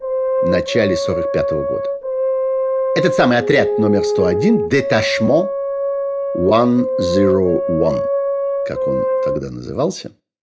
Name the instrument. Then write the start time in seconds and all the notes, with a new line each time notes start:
horn
0.00 C5
0.65 C#5
2.02 C5
3.36 G#4
4.72 C#5
6.75 C5
7.42 C#5
8.72 C5